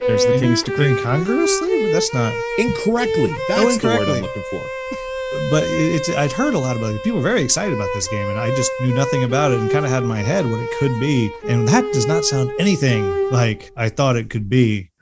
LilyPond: \new Staff \with { instrumentName = "violin" } { \time 4/4 \tempo 4 = 142 b4 e'8 g'4 fis'8 g'4 | a'4 ais'2 a'8. ais'16 | c''4 d''4 c''2~ | c''1~ |
c''2 b'4 c''4~ | c''4 b'4 g'2 | ais'2. gis'4~ | gis'2~ gis'8 g'4. | }